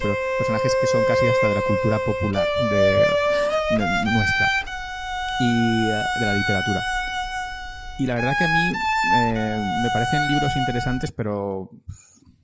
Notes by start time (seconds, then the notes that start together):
0.00 C5
2.33 D5
3.50 D#5
3.79 F5
4.05 G5
4.66 F#5
8.16 G#5
8.73 A5
9.35 F#5